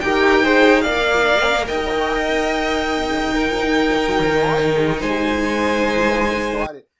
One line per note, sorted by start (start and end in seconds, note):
0.00 0.85 D#4
0.00 0.44 G4
0.00 0.43 A#4
0.00 0.81 G5
0.43 0.85 G#4
0.43 0.82 C5
0.81 1.69 A#3
0.81 3.33 A#4
0.81 1.66 D5
0.81 1.64 F5
1.67 4.19 D#4
1.67 3.33 D#5
1.67 5.00 G5
3.33 6.66 D#4
3.33 4.99 A#4
4.19 5.01 D#3
4.99 6.66 G#3
4.99 6.66 C5
4.99 6.66 G#5